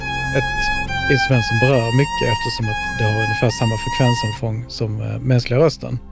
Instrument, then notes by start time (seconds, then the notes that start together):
violin
0.00 G#5
0.87 G5
1.31 G#5
1.72 A#5
2.62 G#5
3.48 A#5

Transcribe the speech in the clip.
ett instrument som berör mycket eftersom att det har ungefär samma frekvensomfång som eh, mänskliga rösten.